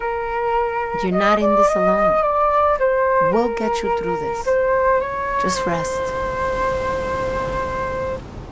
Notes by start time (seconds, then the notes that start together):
0.00 A#4
1.11 D#5
1.40 D5
1.67 D#5
2.22 D5
2.79 C5
3.32 A#4
4.45 C5
5.00 C#5
5.55 C5